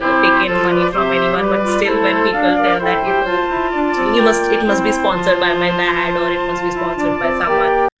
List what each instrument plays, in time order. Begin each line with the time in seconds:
0.00 bassoon C4, clarinet E4, oboe G4, flute C5
0.46 bassoon F3, clarinet F4, oboe A4
0.69 oboe B4, flute D5
0.91 bassoon C3, clarinet G4, oboe C5, flute E5
1.36 bassoon G3, oboe B4, flute D5
1.62 clarinet F4
1.83 bassoon A3, clarinet E4, oboe A4, flute C5
2.32 bassoon D4, clarinet D4, flute F5
2.55 clarinet A#4, oboe D5
2.78 bassoon E4, clarinet A4, oboe C5, flute G5
3.04 clarinet G4
3.24 bassoon F4, clarinet F4, flute A5
3.49 bassoon E4
3.71 bassoon D4, oboe D5
3.95 bassoon C4
4.17 bassoon A#3, flute G5
4.63 bassoon C4, clarinet E4, oboe C5
5.11 bassoon F3, clarinet F4, flute A5
6.51 bassoon F4
6.74 bassoon E4
6.96 bassoon D4, oboe D5
7.21 bassoon C4
7.45 bassoon A#3, clarinet G4, flute G5